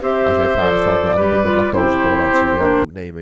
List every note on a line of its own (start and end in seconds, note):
0.00 0.58 C4
0.00 0.57 G4
0.00 1.15 C5
0.00 0.59 E5
0.59 1.17 F3
0.59 1.16 A4
0.59 1.73 D5
1.15 1.72 G3
1.15 1.44 G4
1.15 1.72 B4
1.44 1.71 F4
1.71 2.29 C3
1.71 2.57 E4
1.71 2.85 G4
1.71 2.85 C5
2.31 2.57 C4
2.57 2.85 A#3
2.57 2.85 D4